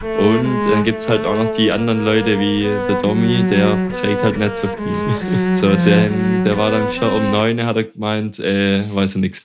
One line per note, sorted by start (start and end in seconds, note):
0.01 0.44 A3
0.44 0.85 G#3
0.85 1.72 A3
1.75 2.61 A#3
2.61 3.05 B3
3.05 3.90 F#3
3.90 4.34 B3
4.35 4.77 A#3
4.77 5.21 G#3
5.21 5.64 F#3
5.64 6.08 F3
6.08 6.51 F#3
6.55 6.95 B3
6.95 7.39 C4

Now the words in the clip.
Und dann gibt's halt auch noch die anderen Leute wie der Domi, der verträgt halt nicht so viel. so, denn der war dann schon um neun, hat er gemeint, äh, weiß er nichts